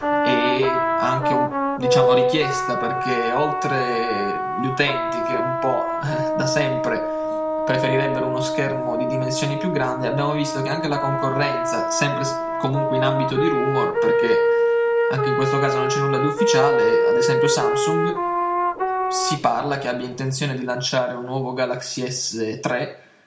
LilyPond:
\new Staff \with { instrumentName = "trombone" } { \time 4/4 \tempo 4 = 99 d'4 e'4 d'8 cis'8 b4 | fis'1 | e'2 dis'2~ | dis'1~ |
dis'2 e'2~ | e'4 dis'4 gis'4 ais'4~ | ais'4 gis'2 ais'4~ | ais'4 gis'4 f'4 fis'4 | }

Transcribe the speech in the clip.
e anche un, diciamo richiesta perché oltre gli utenti che un po' da sempre preferirebbero uno schermo di dimensioni più grandi, abbiamo visto che anche la concorrenza, sempre comunque in ambito di rumor, perché anche in questo caso non c'è nulla di ufficiale, ad esempio Samsung si parla che abbia intenzione di lanciare un nuovo Galaxy S3